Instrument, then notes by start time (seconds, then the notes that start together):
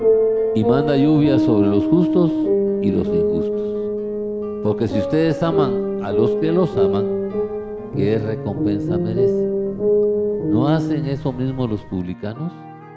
tuba
0.00 A3
0.62 A#3
1.23 D#4
2.44 G3
3.03 G#3
4.90 C#4
5.50 G3
6.08 G#3
6.74 G3
7.31 G#3
7.93 C#3
8.55 D#3
8.88 F3
9.15 G3
9.78 G#3
10.39 D#3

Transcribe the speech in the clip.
y manda lluvia sobre los justos y los injustos. Porque si ustedes aman a los que los aman, ¿qué recompensa merece? ¿No hacen eso mismo los publicanos?